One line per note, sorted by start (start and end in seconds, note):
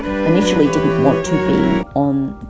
0.00 0.32 G3
0.00 0.62 D4
0.00 1.21 B4
0.00 0.63 B4
0.32 0.62 F#3
0.62 1.23 E3
0.62 1.23 G4
0.62 1.83 C#5
1.23 1.83 F#3
1.23 1.53 F#4
1.23 1.83 A#4
1.53 1.83 E4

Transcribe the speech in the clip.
initially didn't want to be on